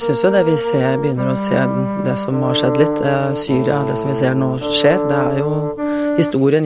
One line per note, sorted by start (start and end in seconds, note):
0.00 1.14 A#3
1.16 2.30 G3
2.30 3.45 D3
3.46 4.58 A2
4.58 5.74 D3
5.76 6.34 D4